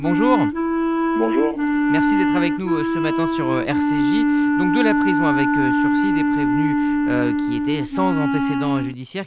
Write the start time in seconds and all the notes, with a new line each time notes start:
0.00 D4
0.52 E4
1.54 D4
2.63 E4
3.67 D4
7.89 C#4